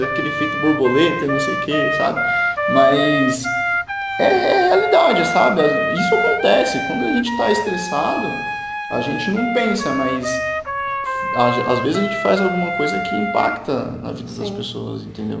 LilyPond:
\new Staff \with { instrumentName = "trumpet" } { \time 4/4 \tempo 4 = 141 d''2 c''4 d''4 | dis''4 f''4 d''4 dis''4 | f''4 g''2 f''4~ | f''4 dis''4 f''4 g''4~ |
g''4 ais''4 gis''2~ | gis''2 f''4 cis''4 | dis''4 cis''4 c''2 | e''4 f''2. | }